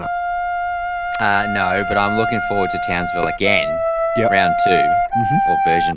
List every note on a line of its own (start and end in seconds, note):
0.00 3.38 F5
3.43 4.23 E5
4.23 5.07 F5
5.10 5.93 G5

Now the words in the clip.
up? uh, no, but I'm looking forward to Townsville again. Yep. Round 2 Mhm. or version